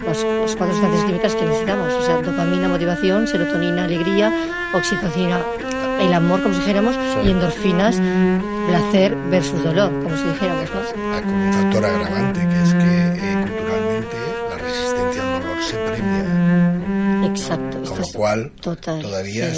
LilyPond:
\new Staff \with { instrumentName = "cello" } { \time 4/4 \tempo 4 = 107 a4 gis4 a4 b4 | cis'4 d'2 e'4 | f'4 ais4 c'4 cis'4 | c'4 ais8 gis8 fis4 gis4 |
cis2 cis'8 c'8 ais8 gis8 | g4 gis8 g8 f4. g8 | a4 ais4 b4 c'8 e'8 | a8 g8 f4 g4 c4 | }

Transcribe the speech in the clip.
Las, las cuatro sustancias químicas que necesitamos. O sea, dopamina, motivación, serotonina, alegría, oxitocina, el amor, como si dijéramos, Sí. y endorfinas, placer versus dolor, como si dijéramos, ¿no? Además, hay con un factor agravante, que es que eh, culturalmente la resistencia al dolor se premia. Exacto. Con lo cual, total, todavía sí.